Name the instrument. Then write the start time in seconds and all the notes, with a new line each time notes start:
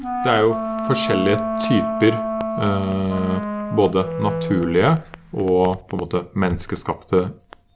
clarinet
0.00 B3
0.45 A3
3.06 G#3
3.93 E3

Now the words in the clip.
det er jo forskjellige typer uh, både naturlige og på en måte menneskeskapte